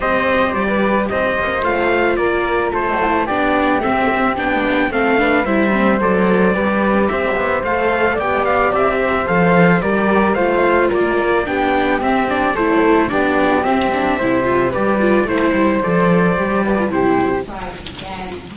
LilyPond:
<<
  \new Staff \with { instrumentName = "trumpet" } { \time 4/4 \tempo 4 = 110 dis''4 d''4 dis''4 f''4 | d''4 c''4 d''4 e''4 | g''4 f''4 e''4 d''4~ | d''4 e''4 f''4 g''8 f''8 |
e''4 f''4 d''4 f''4 | d''4 g''4 e''8 d''8 c''4 | d''4 e''2 d''4 | c''4 d''2 c''4 | }
  \new Staff \with { instrumentName = "flute" } { \time 4/4 c''4~ c''16 b'8. c''2 | ais'4 a'4 g'2~ | g'4 a'8 b'8 c''2 | b'4 c''2 d''4~ |
d''8 c''4. ais'4 c''4 | ais'4 g'2 a'4 | g'2 c''4 b'4 | c''2~ c''8 b'8 g'4 | }
  \new Staff \with { instrumentName = "viola" } { \time 4/4 g'2. f'4~ | f'4. e'8 d'4 c'4 | d'4 c'8 d'8 e'8 c'8 a'4 | g'2 a'4 g'4~ |
g'4 a'4 g'4 f'4~ | f'4 d'4 c'8 d'8 e'4 | d'4 c'8 d'8 e'8 f'8 g'8 f'8 | e'4 a'4 g'8. f'16 e'4 | }
  \new Staff \with { instrumentName = "cello" } { \time 4/4 c'4 g4 c'8 ais8 a4 | ais4 a4 b4 c'4 | b4 a4 g4 fis4 | g4 c'8 b8 a4 b4 |
c'4 f4 g4 a4 | ais4 b4 c'4 a4 | b4 c'4 c4 g4 | a8 g8 f4 g4 c4 | }
>>